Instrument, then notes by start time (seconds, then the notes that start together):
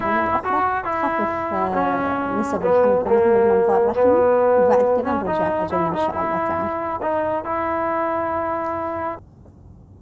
trombone
0.00 E4
0.44 F#4
0.84 E4
1.73 C#4
2.61 B3
3.06 A#3
3.94 B3
5.03 C#4
5.27 D#4
5.70 E4
5.92 D#4
6.12 E4
7.02 D#4
7.44 E4